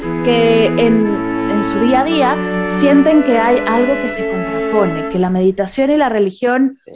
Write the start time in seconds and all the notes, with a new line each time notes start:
0.00 E3 B3 E4 G#4
1.03 A2 C#4 A4
2.05 F#3 D4 A4 D5
3.07 G#3 B4 E5
4.15 A3 C#4 A4